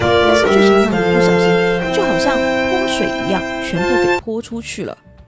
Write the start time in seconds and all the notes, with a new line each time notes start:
0.00 A#3 F4 A#4 D5
0.21 A3
0.45 G3 G4 E5
0.91 F3 A4 C5 F5
1.81 C4 E4 G5
3.75 F4 A5